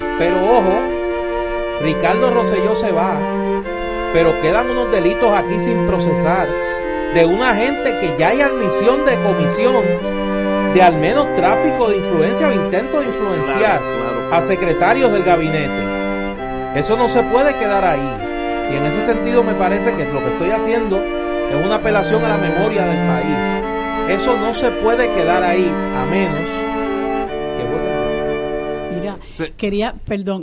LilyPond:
<<
  \new Staff \with { instrumentName = "violin" } { \time 4/4 \tempo 4 = 66 d''1 | f''4 d''4 c''2 | f''4 dis''4 d''8 c''8 d''4 | c''4 d''4 e''2 |
f''2 e''2 | f''4 e''2 d''4 | g''4 f''4 e''4 d''4 | e''2 d''2 | }
  \new Staff \with { instrumentName = "flute" } { \time 4/4 a'4 ais'4 c''4 ais'4 | c''4. ais'4. a'4~ | a'8 b'8 c''2 b'4 | g'4 b'4 c''2~ |
c''4 b'4 g'2 | f'4 ais'4 a'4 f'4 | ais'4 a'4. g'8 f'4 | ais'4 a'8 g'8 fis'2 | }
  \new Staff \with { instrumentName = "viola" } { \time 4/4 f'2 a'4. g'8 | f'1~ | f'4 g'4 gis'4 d'4 | dis'4 g'2. |
f'4 d'4 c'2 | d'2 cis'4 d'4~ | d'2 cis'4 d'4~ | d'4 cis'4 a2 | }
  \new Staff \with { instrumentName = "cello" } { \time 4/4 d'8 c'8 ais4 fis4 g4 | a4 ais4 f4 f'8 dis'8 | d'4 c'4 f8 g16 f16 g4 | c4 g4 c'4 c4 |
d4 g4 c4 c'4 | ais8 a8 g4 a4 ais4 | e4 f8 g8 a4 ais8 a8 | g4 a4 d2 | }
>>